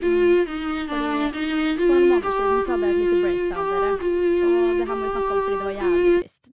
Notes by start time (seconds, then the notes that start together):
0.02 F4
0.46 D#4
0.87 D4
1.33 D#4
1.77 F4
2.22 G4
2.65 F4
3.54 G4
4.00 F4
4.86 G4
5.80 F4